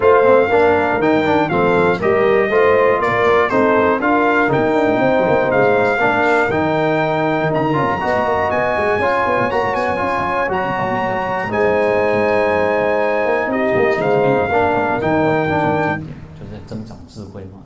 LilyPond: <<
  \new Staff \with { instrumentName = "trumpet" } { \time 4/4 \tempo 4 = 120 f''2 g''4 f''4 | dis''2 d''4 c''4 | f''4 g''2 f''4~ | f''4 g''2 ais''4~ |
ais''4 gis''2 ais''8 gis''8~ | gis''4 ais''2 gis''4~ | gis''2. dis''4 | f''2 g''2 | }
  \new Staff \with { instrumentName = "horn" } { \time 4/4 c''4 ais'2 a'4 | ais'4 c''4 ais'4 a'4 | ais'2 c''2 | ais'1 |
dis''2 cis''2~ | cis''2. c''4~ | c''2. g'4 | c''4 ais'2. | }
  \new Staff \with { instrumentName = "trombone" } { \time 4/4 f'8 c'8 d'4 dis'8 d'8 c'4 | g'4 f'2 dis'4 | f'4 dis'2. | d'4 dis'2~ dis'8 f'8 |
fis'2 f'4 fis'4 | f'4 fis'2 dis'4~ | dis'1~ | dis'4 d'4 dis'4 d'4 | }
  \new Staff \with { instrumentName = "tuba" } { \time 4/4 a4 ais4 dis4 f4 | g4 a4 ais4 c'4 | d'4 dis'8 d'8 c'8 ais8 gis4 | ais4 dis2 dis'8 cis'8 |
b8 ais8 b8 gis8 cis'8 b8 ais8 b8 | cis'4 fis2 gis4~ | gis2~ gis8 ais8 c'8 ais8 | gis4 ais4 dis2 | }
>>